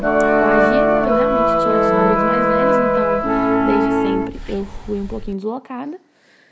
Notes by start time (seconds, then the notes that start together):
0.00 D3 A3 F#4 D5
1.06 E3 E4 B4
1.62 G#3 A4
1.87 F#3
2.14 G#3 B4
3.21 A2 C#4 A4